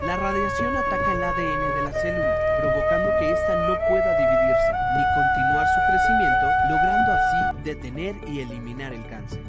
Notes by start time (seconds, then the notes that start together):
0.00 C#5
1.91 D#5
3.78 E5
4.72 F#5